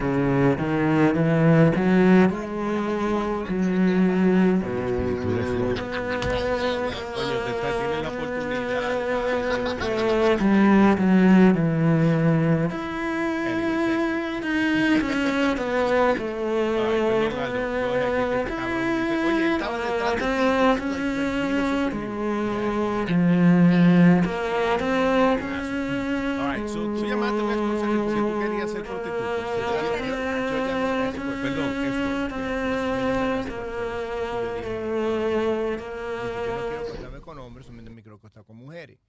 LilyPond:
\new Staff \with { instrumentName = "cello" } { \time 4/4 \tempo 4 = 52 cis8 dis8 e8 fis8 gis4 fis4 | b,4 b4 ais4 b4~ | b8 a8 g8 fis8 e4 e'4~ | e'8 dis'8 cis'8 b8 a4 b4 |
e'4 ais8 c'8 cis'4 gis4 | f4 ais8 c'8 cis'4 gis4~ | gis4 ais4 c'4 cis'4 | c'4 ais4 a4 ais4 | }